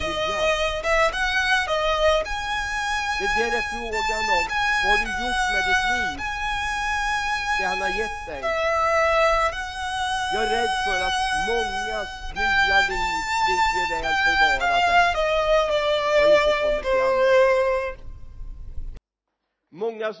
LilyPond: \new Staff \with { instrumentName = "violin" } { \time 4/4 \tempo 4 = 107 dis''4. e''8 fis''4 dis''4 | gis''2. a''4 | gis''4 fis''2 gis''4~ | gis''2. e''4~ |
e''4 fis''2.~ | fis''2 g''4 a''4~ | a''4 g''4 f''4 dis''4 | d''2 c''2 | }